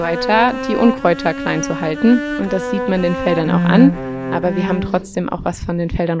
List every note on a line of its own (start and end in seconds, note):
0.00 0.49 B3
0.49 0.98 C4
0.98 1.94 C#4
1.94 2.43 D4
2.44 2.94 B3
2.96 3.44 C4
3.44 3.93 F3
3.93 4.42 C3
4.44 4.93 G3